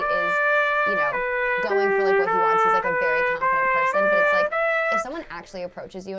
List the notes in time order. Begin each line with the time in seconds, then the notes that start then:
0.00 D5
1.12 B4
1.69 G4
2.26 A4
2.83 B4
3.40 C5
3.92 D5
4.51 E5